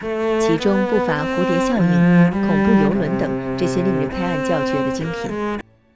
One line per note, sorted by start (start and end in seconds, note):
0.01 0.59 A3
0.59 1.16 B3
1.16 1.75 C4
1.78 2.32 F3
2.32 2.91 G3
2.93 4.11 C3
4.11 5.00 C4
5.03 5.29 A#3
5.29 5.58 G#3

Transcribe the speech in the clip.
其中不乏蝴蝶效应、恐怖游轮等这些令人拍案叫绝的精品。